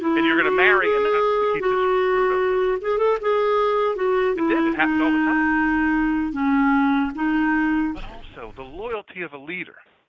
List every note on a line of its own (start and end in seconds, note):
0.00 0.39 E4
0.39 0.79 F#4
0.81 1.59 G#4
1.59 2.78 F#4
2.81 2.97 G#4
2.97 3.17 A4
3.21 3.95 G#4
3.95 4.35 F#4
4.35 4.74 E4
4.76 6.32 D#4
6.32 7.11 C#4
7.14 7.93 D#4